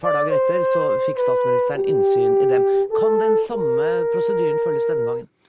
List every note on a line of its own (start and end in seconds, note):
0.02 0.29 D5
0.29 1.15 C5
1.15 1.73 B4
1.75 2.89 G4
2.89 3.47 A4
3.51 5.25 A#4